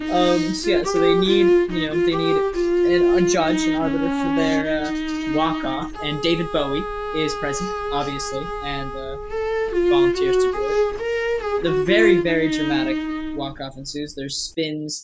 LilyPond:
\new Staff \with { instrumentName = "viola" } { \time 4/4 \tempo 4 = 142 dis'4. f'8 g'4 f'4 | dis'8 f'8 g'4 f'2 | dis'4 cis'2 dis'4~ | dis'2 gis'2~ |
gis'1~ | gis'2 a'4 f'4 | fis'4 gis'4 ais'4 gis'8 fis'8 | f'4 dis'2. | }